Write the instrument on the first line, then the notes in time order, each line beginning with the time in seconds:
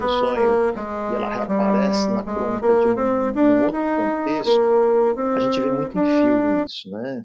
bassoon
0.00 B3
0.35 A#3
0.75 G#3
1.47 G3
2.26 G#3
2.61 A#3
2.95 C4
3.34 D4
3.71 D#4
4.44 A#3
5.15 C4
5.94 D4